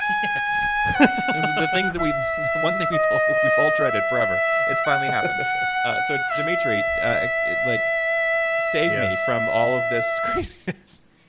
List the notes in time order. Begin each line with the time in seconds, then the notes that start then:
0.00 G#5
0.94 F#5
1.98 E5
2.92 D#5
3.88 E5
4.84 F#5
6.29 E5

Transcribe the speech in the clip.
yes. the things that we've, one thing we've all, we've all dreaded forever. It's finally happened. Uh, so Dimitri, uh, it- like, save me from all of this craziness.